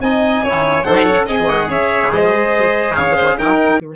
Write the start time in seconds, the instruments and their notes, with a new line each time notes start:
0.00 tuba C4, trombone D#4, violin D#5, trumpet G#5
0.43 tuba C#4, trombone E4, violin C#5
0.83 tuba D#4, trombone A4, violin C5, trumpet F#5
1.04 tuba C#4, violin C#5
1.25 tuba C4, trombone G#4, violin D#5, trumpet G#5
1.49 tuba G#3, trumpet F#5
1.68 tuba C#4, violin C#5, trumpet E5
2.12 tuba G#3, violin C5, trumpet D#5
2.95 tuba C#4, violin C#5, trumpet F5
3.15 violin C5
3.37 tuba D#4, trombone D#4, violin A#4, trumpet G5